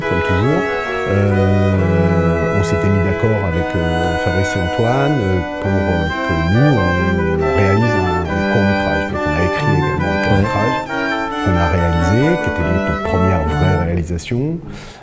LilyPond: <<
  \new Staff \with { instrumentName = "violin" } { \time 4/4 \tempo 4 = 138 e''2. dis''4 | e''1 | fis''1~ | fis''4 g''2.~ |
g''4 a''2 g''4~ | g''4 a''2 g''4 | a''4 g''4 fis''8 g''8 fis''4~ | fis''4 e''2 fis''4 | }
  \new Staff \with { instrumentName = "trumpet" } { \time 4/4 b'4 cis''2 b'4~ | b'1~ | b'1~ | b'2 c''4 d''8 c''8~ |
c''8 b'8 e''4 d''8 a'8 b'4~ | b'4 d''4. c''8 b'4 | c''4 ais'8 a'2~ a'8 | b'2 a'2 | }
  \new Staff \with { instrumentName = "horn" } { \time 4/4 gis'2 fis'2 | gis'1 | dis'1 | d'2 e'4 d'4 |
g'2 fis'4 d'4~ | d'4 fis'8 g'8 fis'4 d'4 | dis'4 e'4 d'2~ | d'2 cis'4 a4 | }
  \new Staff \with { instrumentName = "double bass" } { \time 4/4 e'8 dis'8 cis'8 b8 ais4 b4 | e2. e'4 | b1~ | b4 g4 c'4 b4 |
g4 c'4 d'4 g4~ | g4 d'4 d4 g4 | c'4 cis'4 d'4. cis'8 | b8 a8 g4 a4 d4 | }
>>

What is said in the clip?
comme toujours, euh, on s'était mis d'accord avec euh, Fabrice et Antoine pour que nous, on réalise un court métrage. Donc on a écrit également un court métrage qu'on a réalisé, qui était donc notre première vraie réalisation,